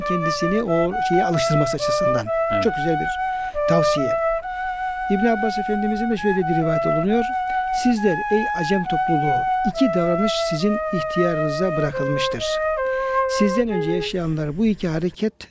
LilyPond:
\new Staff \with { instrumentName = "flute" } { \time 4/4 \tempo 4 = 136 d''4. e''8 fis''4 e''4 | d''4 e''4 fis''2 | d''4 e''4 fis''2~ | fis''2 gis''8 fis''8 e''4 |
fis''2 gis''2 | fis''2 e''2 | dis''2. c''4 | dis''4 c''2 gis'4 | }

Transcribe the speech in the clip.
kendisini o şeyi alıştırması açısından. Evet. Çok güzel bir tavsiye. İbn Abbas Efendimizin de şöyle bir rivayet olunuyor. Sizler ey acem topluluğu iki davranış sizin ihtiyarınıza bırakılmıştır. Sizden önce yaşayanlar bu iki hareket